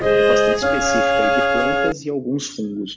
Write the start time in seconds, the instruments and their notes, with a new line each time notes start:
0.00 tuba G#3, cello G#4, clarinet C5 D#5
0.61 tuba C#4, clarinet C#5 F5